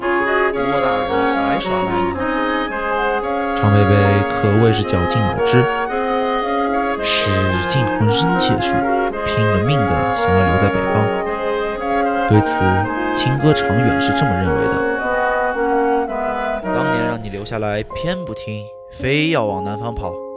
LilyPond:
<<
  \new Staff \with { instrumentName = "flute" } { \time 4/4 \tempo 4 = 112 cis''8 dis''8 f''4 fis''8 f''8 ais''4 | gis''4. fis''8 f''2~ | f''8 fis''8 gis''4 fis''2 | f''4 dis''4 gis''4 fis''4 |
f''4 dis''4 f''2 | dis''2 f''4 g''4 | gis''4 f''2 cis''4 | dis''4 fis''4 e''4 dis''4 | }
  \new Staff \with { instrumentName = "oboe" } { \time 4/4 gis'4 cis''2. | dis''4 c''4 cis''2~ | cis''4 dis''4 cis''4 dis''4~ | dis''8 cis''8 c''2 ais'4 |
gis'8 ais'8 c''4 cis''2~ | cis''4 c''4 cis''8 c''8 ais'4 | c''4 gis'2 fis'4~ | fis'2 b'4 ais'4 | }
  \new Staff \with { instrumentName = "clarinet" } { \time 4/4 f'8 fis'8 gis'4 cis'4 fis'8 f'8 | dis'4 gis'2.~ | gis'2 ais'4 gis'4~ | gis'2 f'8 dis'8 cis'8 dis'8 |
f'8 fis'8 gis'2 ais'4~ | ais'4 gis'2 dis'4~ | dis'4 cis'2. | b4 cis'4 b4 dis'4 | }
  \new Staff \with { instrumentName = "bassoon" } { \time 4/4 cis4 cis'8 c'8 ais8 gis8 fis4 | c'4 gis4 cis'2~ | cis'4 c'4 ais4 c'4 | cis'4 gis4 f4 ais8 c'8 |
cis'4 gis4 cis'8 c'8 ais8 gis8 | fis4 gis4 cis'4 dis'4 | gis4 cis'2 ais4 | b4 ais4 gis4 fis4 | }
>>